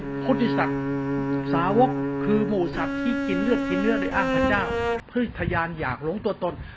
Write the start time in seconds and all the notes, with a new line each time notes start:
0.00 C#3
2.75 C#4
4.12 C4
4.53 A#3